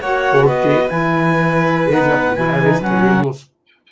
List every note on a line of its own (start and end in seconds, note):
0.00 0.43 A#3
0.00 0.89 F#4
0.00 0.46 C#5
0.00 0.46 F#5
0.43 0.88 B3
0.43 3.02 B4
0.43 0.89 D#5
0.89 1.91 E3
0.89 1.89 E4
0.89 1.89 G#5
1.89 2.37 B3
1.89 2.34 D#4
1.89 2.35 F#5
2.35 2.80 E3
2.35 2.57 E4
2.35 2.80 G#5
2.61 2.80 D#4
2.80 3.24 F#3
2.80 3.24 C#4
2.80 3.24 F#5
3.02 3.24 A#4